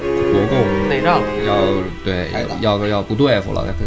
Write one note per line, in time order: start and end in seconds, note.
0.00 0.47 C#3
0.00 0.47 F4
0.00 0.47 G#4
0.00 0.94 C#5
0.47 0.91 G3
0.47 1.41 D#4
0.47 0.95 A#4
0.91 1.38 G#3
0.91 1.91 G#4
0.91 1.41 C5
1.40 1.88 C#3
1.40 1.89 F4
1.40 1.88 C#5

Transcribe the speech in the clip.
国共内战了。要对要要要不对付了，